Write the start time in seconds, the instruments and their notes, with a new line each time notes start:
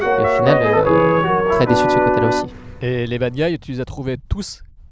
0.00 tuba A#3, trombone F#4, horn C#5, trumpet F#5
0.23 trumpet E5
0.42 tuba B3, trumpet D#5
0.63 trombone G#4, horn B4
0.73 trombone A4
0.83 tuba E3, trombone G#4, trumpet C#5
1.22 tuba F#3, trombone F#4, horn A#4
1.48 trombone E4
1.65 tuba B3, trombone D4, horn F#4, trumpet B4